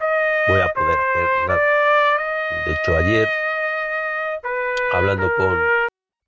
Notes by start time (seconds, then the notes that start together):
0.00 D#5
0.75 C5
1.48 D5
2.18 D#5
4.43 B4
5.18 A#4